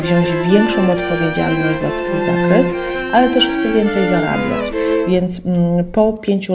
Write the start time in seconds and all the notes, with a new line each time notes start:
0.00 F4 C5 A5
0.27 E4
0.49 D4 D5
0.68 C4
0.92 A#3 G5
1.35 C4 E4 C5
1.61 A#3
1.80 A3 F4 A5
2.07 G3
2.24 F3
2.72 A#3 G5
2.93 C4
3.16 E4
3.35 C#4 A#4
3.62 A4
3.83 D4 F5
4.27 G#3 B3 B4
4.51 E5
4.60 D5
4.71 A3 E4 A4 C5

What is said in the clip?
wziąć większą odpowiedzialność za swój zakres, ale też chcę więcej zarabiać. Więc mm, po pięciu